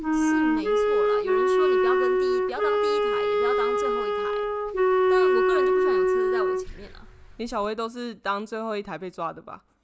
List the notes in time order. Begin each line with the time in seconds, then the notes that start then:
0.00 D#4
0.61 G#4
1.23 F#4
2.56 G#4
4.74 F#4